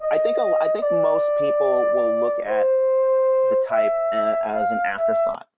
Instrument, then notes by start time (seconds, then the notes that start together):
horn
0.00 D#5
0.82 D5
2.47 C5
3.69 E5
4.52 F5
4.96 E5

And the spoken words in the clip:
I think I think most people will look at the type as an afterthought.